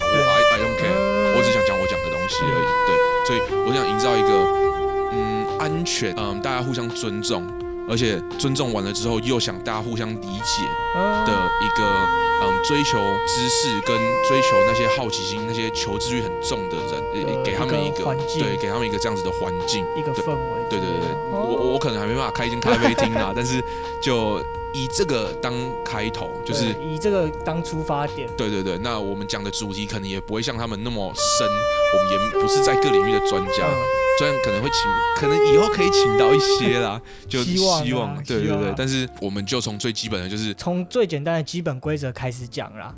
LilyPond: \new Staff \with { instrumentName = "violin" } { \time 4/4 \tempo 4 = 52 d''8 c''4. b'4 g'4~ | g'4 f'2.~ | f'4 ais'2. | c''4 ais'2.~ |
ais'1~ | ais'1~ | ais'2. d''4 | g'4 c''4 ais'8 gis'8 g'4 | }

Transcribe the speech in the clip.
我 I I don't care，我只想讲我讲的东西而已。对，所以我想营造一个嗯安全嗯大家互相尊重。而且尊重完了之后又想大家互相理解的一个嗯，追求知识跟追求那些好奇心、那些求知欲很重的人，给他们一个对，给他们一个这样子的环境，一个氛围。对对对对，我我可能还没办法开一间咖啡厅啊， 但是就。以这个当开头，就是以这个当出发点。对对对，那我们讲的主题可能也不会像他们那么深，我们也不是在各领域的专家。嗯虽然可能会请，可能以后可以请到一些啦， 就希望，希望对对对，啊、但是我们就从最基本的就是从最简单的基本规则开始讲啦。